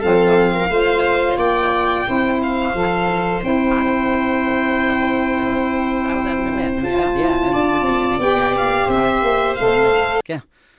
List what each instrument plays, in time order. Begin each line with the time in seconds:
0.00 tuba F3, saxophone C4, viola A4, violin F5
0.54 viola A#4
0.69 tuba A3, saxophone F4, viola C5
1.36 tuba A#3, viola D5, violin G5
2.04 tuba C4, saxophone E4, viola C5
2.42 violin F5
2.74 tuba F3, saxophone A4
3.41 tuba C4, saxophone E4, violin G5
6.82 tuba F4, saxophone F4, violin A5
7.19 tuba E4
7.51 tuba D4, viola D5
7.82 tuba C4
8.17 tuba B3, saxophone G4, violin G5
8.56 violin F5
8.85 tuba C4, viola C5, violin E5
9.22 tuba A#3
9.55 tuba A3, saxophone A4, violin F5